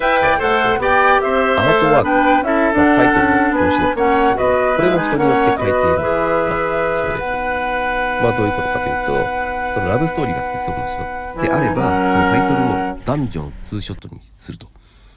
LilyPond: <<
  \new Staff \with { instrumentName = "flute" } { \time 4/4 \tempo 4 = 148 g''4 fis''4 g''4 e''4~ | e''8 f''8 g''4 e''8. fis''4~ fis''16~ | fis''8. gis''4 fis''4 dis''4 e''16~ | e''16 gis''8 fis''4 dis''4 e''4~ e''16~ |
e''4.~ e''16 fis''2~ fis''16~ | fis''1~ | fis''1 | gis''4 fis''2. | }
  \new Staff \with { instrumentName = "oboe" } { \time 4/4 e''8 d''8 c''4 d''4 c''4~ | c''4 b'4 a'2~ | a'8. b'4 cis''4 b'4~ b'16~ | b'8. cis''4 b'2~ b'16~ |
b'1~ | b'1~ | b'1~ | b'4 ais'2. | }
  \new Staff \with { instrumentName = "clarinet" } { \time 4/4 b'4 a'4 g'2 | a'4 d'4 e'8. d'4~ d'16~ | d'4.~ d'16 cis'4 fis'4 e'16~ | e'16 dis'8 cis'4 fis'4 gis'4~ gis'16~ |
gis'4.~ gis'16 dis'2~ dis'16~ | dis'1~ | dis'1 | e'8 dis'8 cis'2. | }
  \new Staff \with { instrumentName = "bassoon" } { \time 4/4 e'4 a4 b4 c'4 | a4 b4 cis'8. d'4 cis'16~ | cis'8. b4 ais4 b4 gis16~ | gis8. ais4 b4 e4~ e16~ |
e4.~ e16 b2~ b16~ | b1~ | b1 | e4 fis2. | }
>>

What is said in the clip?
えっ、ー、と、アートワーク、まあ、タイトルの表紙のことなんですけども、これも人によって変えているんだそうです。まあ、どういうことかというと、そのラブストーリーが好きそうな人であれば、そのタイトルを男女のツーショットにすると。